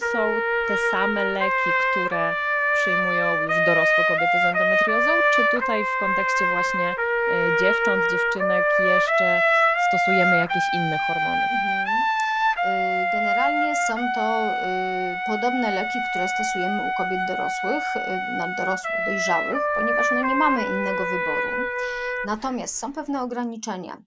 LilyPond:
\new Staff \with { instrumentName = "trumpet" } { \time 4/4 \tempo 4 = 86 ais'2 c''4 d''4~ | d''4 dis''4 f''8 dis''8 d''4 | c''2 ais'2 | d''4 e''4 f''4 g''4~ |
g''4 a''4 f''2 | fis''1~ | fis''2. e''4 | d''4 c''8 b'2~ b'8 | }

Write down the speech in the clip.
są te same leki, które przyjmują już dorosłe kobiety z endometriozą, czy tutaj w kontekście właśnie y, dziewcząt, dziewczynek jeszcze stosujemy jakieś inne hormony? Mhm. Y, generalnie są to y, podobne leki, które stosujemy u kobiet dorosłych, dorosłych, dojrzałych, ponieważ no nie mamy innego wyboru. Natomiast są pewne ograniczenia,